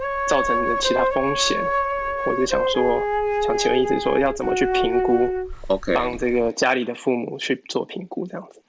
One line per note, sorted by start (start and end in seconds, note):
0.00 0.83 C#5
0.83 1.10 C5
1.10 2.48 C#5
2.50 2.74 C5
2.74 4.38 G#4
4.38 5.48 F#4